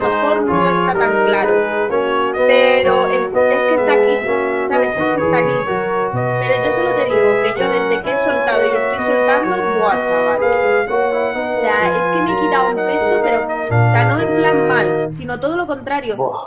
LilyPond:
<<
  \new Staff \with { instrumentName = "trumpet" } { \time 4/4 \tempo 4 = 127 c''4 cis''4 ais'4 b'4 | cis''4 dis''4 cis''4 dis''4 | e''2 dis''4 cis''4~ | cis''4 dis''2 e''4 |
fis''4 gis''4 fis''8 e''8 dis''4 | cis''4 dis''4 f''4 fis''4~ | fis''4 gis''4 ais''4 fis''4 | f''8 dis''8 f''4 dis''2 | }
  \new Staff \with { instrumentName = "horn" } { \time 4/4 gis'2 ais'4 gis'4 | fis'1 | gis'4 fis'4. b'4. | ais'4 b'2. |
ais'4 cis''2 b'4 | ais'4 b'2 cis''4 | b'2 ais'2~ | ais'4. gis'8 fis'2 | }
  \new Staff \with { instrumentName = "trombone" } { \time 4/4 dis'4 f'4 dis'2 | cis'4 b4 fis4 b4~ | b4 cis'4 b8 fis'8 gis'4 | fis'2. gis'4 |
cis'4 e'4 fis'2~ | fis'2 gis'4 fis'8 e'8 | dis'4 f'2 dis'4~ | dis'4 d'4 ais2 | }
  \new Staff \with { instrumentName = "tuba" } { \time 4/4 gis4 f4 g4 gis4 | ais4 b4 ais4 b4 | gis4 ais4 b8 dis8 e8 cis8 | fis4 b,4 ais4 gis4 |
fis4 cis'8 b8 ais4 b4 | fis4 b4 ais8 gis8 ais4 | b8 ais8 f4 fis4. gis8 | ais4 ais,4 dis2 | }
>>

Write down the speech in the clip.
mejor no está tan claro. Pero es, es que está aquí, ¿sabes? Es que está aquí. Pero yo solo te digo que yo desde que he soltado y estoy soltando, buah, chaval. O sea, es que me he quitado un peso, pero, o sea, no en plan mal, sino todo lo contrario.